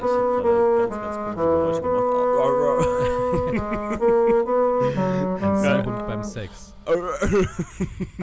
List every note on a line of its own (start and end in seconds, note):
0.00 0.42 B3
0.42 0.88 A#3
0.89 1.35 G#3
1.35 1.81 E3
1.81 3.54 B3
3.55 3.99 G#3
3.99 4.44 A#3
4.44 4.90 B3
4.95 5.39 F#3
5.39 5.84 G3
5.84 6.30 G#3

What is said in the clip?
Ich habe gerade ganz, ganz komische Geräusche gemacht. Ein Ja. Seehund beim Sex.